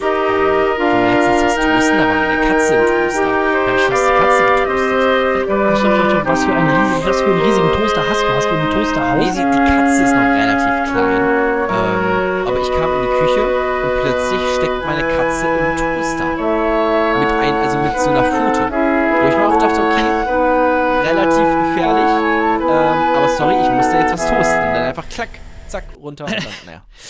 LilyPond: <<
  \new Staff \with { instrumentName = "flute" } { \time 4/4 \tempo 4 = 77 dis''4 f''4 g''2~ | g''4 f''4 dis''4 d''4 | c''4 dis''2~ dis''8 f''16 fis''16 | f''2 cis''2 |
dis''2. gis''4~ | gis''4 e''4 fis''2 | e''4 fis''2 gis''4 | fis''8 gis''16 a''16 gis''4 fis''4 e''4 | }
  \new Staff \with { instrumentName = "oboe" } { \time 4/4 ais'1~ | ais'8 c''8 d''4 c''4 b'4 | g'4 c''2. | gis'2 fis'4 ais'4 |
b'1~ | b'4 cis''2 b'8 a'8 | gis'4 cis''4 b'2 | cis''4 b'4. a'8 gis'4 | }
  \new Staff \with { instrumentName = "clarinet" } { \time 4/4 g'4 f'4 dis'4. f'8 | g'2.~ g'8 f'8 | dis'4 g'4 gis'4 dis'4 | cis'2. fis'4~ |
fis'2. e'4~ | e'2. dis'4 | e'2 dis'4 e'4~ | e'2 dis'4 b4 | }
  \new Staff \with { instrumentName = "bassoon" } { \time 4/4 dis'4 d'4 dis'4 dis4 | dis'4 b4 c'4 g4 | c4 c'8 ais8 gis2 | cis'2 ais4 fis4 |
b2 b,4 e4~ | e4 a2 b8 c'8 | cis'8 b8 a4 b4 e4 | a4 b4 b,4 e4 | }
>>